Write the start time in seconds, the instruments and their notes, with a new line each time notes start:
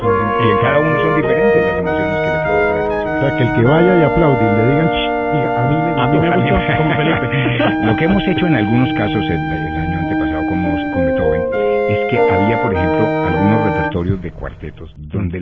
0.00 tuba A#3, trombone F4, horn A#4, trumpet C#5
0.62 trumpet D5
0.92 tuba G#3
1.20 tuba F#3, trombone A#3, trumpet D#5
1.53 tuba F3
1.82 tuba D#3, trombone D#4, trumpet F#5
2.44 tuba G#3, horn B4, trumpet F5
2.73 trumpet F#5
2.89 trumpet G#5
3.03 tuba D#3, horn A#4, trumpet F#5
3.64 tuba A#3, trombone D4, trumpet F5
7.57 tuba D#4, trombone D#4, trumpet G5
8.82 tuba D#3
10.01 tuba D#4
10.63 tuba D4
10.93 tuba C4, horn C5
11.20 tuba A#3
11.51 tuba G#3, trumpet F5
12.13 tuba A#3, trombone D4, horn A#4
12.72 tuba D#3, trombone D#4, trumpet G5
13.34 trombone D4